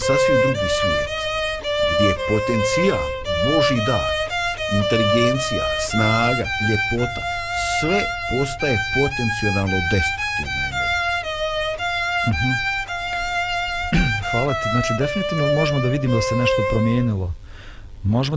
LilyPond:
\new Staff \with { instrumentName = "violin" } { \time 4/4 \tempo 4 = 112 c''4 d''4 dis''4 d''4 | c''2 d''4 dis''4 | f''8 dis''8 d''4 dis''4 f''4 | g''4 f''2. |
g''4 gis''4 g''4 gis''8 g''8 | f''4 dis''4 f''4 g''4 | f''2 g''8 f''8 e''4 | d''2 c''2 | }